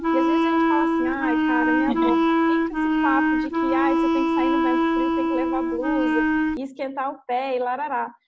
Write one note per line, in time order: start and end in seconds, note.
0.00 1.15 E4
1.16 1.92 D#4
1.92 2.69 E4
2.70 3.47 D#4
3.50 5.79 E4
5.79 6.56 D#4